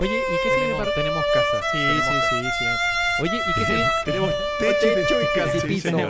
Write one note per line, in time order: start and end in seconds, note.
0.01 0.82 C5
0.83 1.61 D5
1.61 2.42 E5
2.42 3.23 F5
3.24 4.05 E5
4.05 5.66 D5